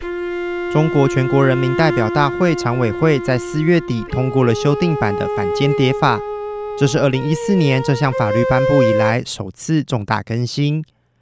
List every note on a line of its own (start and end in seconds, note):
0.01 4.08 F4
4.10 7.12 G#4
7.12 8.11 A#4
8.11 9.13 C5